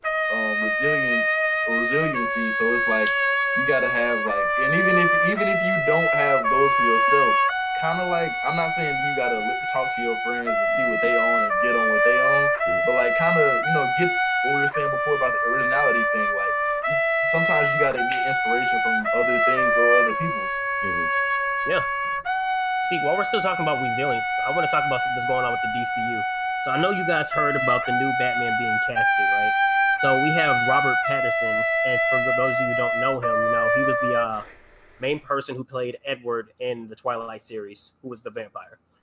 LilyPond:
\new Staff \with { instrumentName = "trumpet" } { \time 4/4 \tempo 4 = 56 dis''2 cis''2 | d''4 e''4 cis''4 fis''4~ | fis''4.~ fis''16 e''4 d''4 e''16~ | e''8. fis''4 d''2 e''16~ |
e''8. fis''4 e''8 d''8 cis''4~ cis''16~ | cis''8. fis''2.~ fis''16~ | fis''4. e''8 fis''4 g''4 | fis''4 e''2 d''4 | }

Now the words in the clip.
um resilience or resiliency. So it's like you got to have like and even if even if you don't have goals for yourself kind of like i'm not saying you got to look talk to your friends and see what they own and get on what they own Mhm. but like kind of you know get what we were saying before about the originality thing like you sometimes you got to get inspiration from other things or other people Mhm. Yeah. See, while we're still talking about resilience, I want to talk about something that's going on with the DCU. So I know you guys heard about the new Batman being casted, right? So we have Robert Pattinson, and for those of you who don't know him, you know he was the uh, main person who played Edward in the Twilight series, who was the vampire.